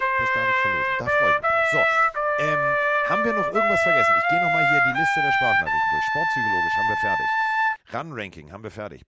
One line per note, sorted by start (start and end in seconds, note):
0.00 1.05 C5
1.05 1.41 D5
1.42 2.13 E5
2.14 3.54 D5
3.54 4.23 E5
4.23 4.93 F5
4.94 5.64 G5
5.65 7.76 A5